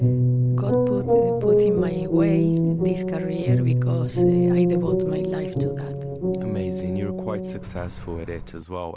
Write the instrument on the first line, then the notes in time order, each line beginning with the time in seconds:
tuba
0.00 B2
0.68 B3
1.07 A#3
1.41 G#3
1.76 F#3
2.09 E3
2.79 F#3
3.46 B2
4.16 F3
4.85 F#3
5.55 C#3
6.21 F#3